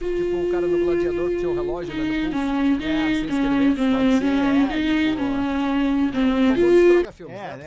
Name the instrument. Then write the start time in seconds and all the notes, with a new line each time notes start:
viola
0.01 F4
1.88 D#4
2.32 C#4
2.79 D#4
3.29 C#4
3.76 C4
4.21 C#4
4.69 D#4
5.17 C#4
6.13 C4
6.55 F4